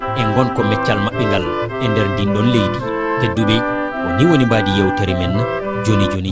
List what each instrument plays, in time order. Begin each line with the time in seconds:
0.00 clarinet C4, bassoon C4, oboe E4, flute G4
0.53 bassoon E3, oboe G4, flute C5
1.11 bassoon D3, clarinet G4, oboe C5, flute E5
1.39 clarinet F4, oboe B4, flute D5
1.67 bassoon C3, clarinet G4, oboe C5, flute E5
2.24 bassoon G3, oboe B4, flute D5
2.51 clarinet F4
2.79 bassoon A3, clarinet E4, oboe A4, flute C5
3.34 bassoon B3, clarinet D4, oboe G4, flute D5
3.90 clarinet C4, bassoon C4, flute E5
4.47 bassoon B3, clarinet D4, flute G5
5.03 clarinet C4, bassoon C4, flute E5
5.32 bassoon E3, clarinet G4, oboe C5
5.59 bassoon G3, oboe B4, flute D5
5.86 clarinet F4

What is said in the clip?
e gonko meccal maɓɓe ngal e nder ndin ɗon leydi. Tedduɓe woni woni mbaadi yewtere men joni joni